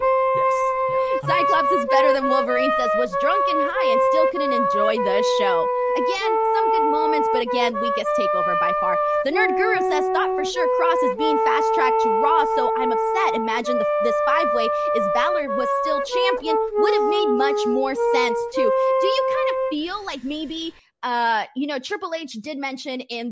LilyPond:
\new Staff \with { instrumentName = "saxophone" } { \time 4/4 \tempo 4 = 97 c''2 cis''4 c''8 cis''8 | dis''4 cis''4 c''4 cis''4 | b'2 a'2 | b'8 cis''8 d''2 fis'4~ |
fis'4 b'4 a'2~ | a'2 d''2~ | d''4 cis''4 b'8 a'8 gis'4~ | gis'4 ais'4 c''2 | }